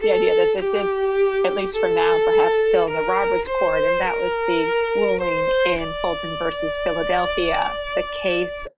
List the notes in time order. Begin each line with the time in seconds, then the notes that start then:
0.00 A4
0.60 G4
1.73 A4
2.87 A#4
3.46 C5
4.04 A#4
5.19 C5
5.78 D5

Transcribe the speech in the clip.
the idea that this is, at least for now, perhaps still the Roberts Court. And that was the ruling in Fulton versus Philadelphia, the case